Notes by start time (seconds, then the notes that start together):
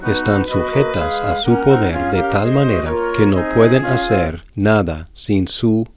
0.00 B2 D#4 F#4 B4
0.45 B3 F#4 B4 D#5
0.70 A#3
0.95 G#3 G#4 F5
1.43 A#3 C#4 A#4 F#5
1.67 C4 D#4
1.88 C#4 F4 G#4 F5
2.13 G4 A#4
2.37 G#3 G#4 C5 D#5
2.64 F#4
2.85 A#3 F4 A#4 C#5
3.32 C4 D#4 G#4 D#5
3.79 C#4 F4 F5
4.07 C4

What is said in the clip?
están sujetas a su poder de tal manera que no pueden hacer nada sin su